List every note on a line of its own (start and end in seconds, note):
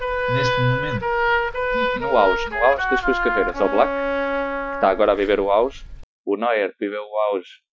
0.00 1.00 B4
1.01 1.51 A#4
1.54 2.00 B4
2.00 2.50 A#4
2.50 2.75 G#4
2.77 3.01 F#4
3.01 3.51 F4
3.53 5.03 C#4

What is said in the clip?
Neste momento, No auge, no auge das suas carreiras. Ao Black, que está agora a viver o auge. O Neuer, que viveu o auge